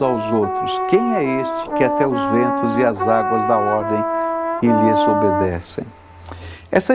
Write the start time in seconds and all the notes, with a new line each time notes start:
0.00 E4
0.41 F#4
1.24 E4
1.69 D4
2.09 C#4
2.99 F#4
3.79 E4
4.65 D4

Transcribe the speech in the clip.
aos outros: Quem é este que até os ventos e as águas da ordem e lhes obedecem? Essa